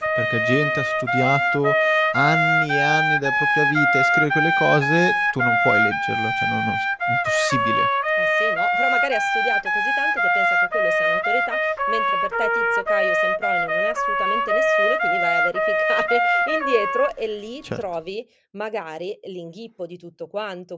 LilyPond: \new Staff \with { instrumentName = "trumpet" } { \time 4/4 \tempo 4 = 112 dis''2 f''4 dis''4 | f''4 g''4 gis''4 f''4 | g''4 gis''4 f''4 g''4~ | g''4 f''8 dis''8 cis''4 dis''4 |
f''4 g''4 gis''4 f''4 | dis''4 f''8 dis''8 cis''4 ais'4 | dis''4 f''8 dis''8 cis''4 dis''4 | f''4 dis''4 f''8. dis''16 cis''4 | }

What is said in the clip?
Perché gente ha studiato anni e anni della propria vita e scrive quelle cose, tu non puoi leggerlo, cioè no, no, impossibile. Eh sì, no, però magari ha studiato così tanto che pensa che quello sia un'autorità, mentre per te Tizio, Caio, Semproino non è assolutamente nessuno e quindi vai a verificare indietro e lì Certo. trovi magari l'inghippo di tutto quanto.